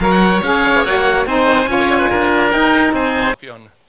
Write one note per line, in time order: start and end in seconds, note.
0.00 0.41 F#3
0.00 0.43 A#4
0.00 1.27 C#5
0.00 0.41 F#5
0.42 0.84 C#4
0.42 0.85 G#4
0.42 0.84 F5
0.84 1.26 A#3
0.84 1.26 F#4
0.84 1.26 F#5
1.26 1.65 C4
1.26 1.67 D#4
1.26 1.69 C5
1.26 2.51 G#5
1.65 2.07 C#4
1.65 2.50 F4
1.65 1.98 C#5
1.98 2.08 B4
2.10 2.54 D4
2.10 2.94 A#4
2.50 3.33 D#4
2.50 2.92 D#4
2.50 2.93 G5
2.92 3.34 C4
2.92 3.34 C5
2.92 3.34 G#5